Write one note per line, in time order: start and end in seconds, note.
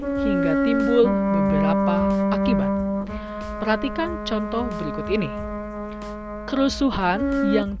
0.00 1.02 C#4
1.02 3.05 G3
3.06 7.12 G#3
7.12 7.63 C#4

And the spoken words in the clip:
hingga timbul beberapa akibat. Perhatikan contoh berikut ini. Kerusuhan yang